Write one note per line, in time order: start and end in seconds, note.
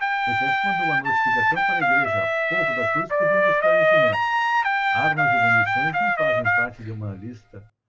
0.00 1.03 G5
1.04 1.55 A5
1.55 1.81 G5
1.81 2.05 F5
2.05 3.07 E5
3.10 3.61 D5
3.61 4.12 D#5
4.13 4.64 A#5
4.64 5.15 G5
5.16 5.66 F5
5.66 5.91 G5
5.93 6.16 F5
6.16 6.42 D#5
6.44 6.70 F5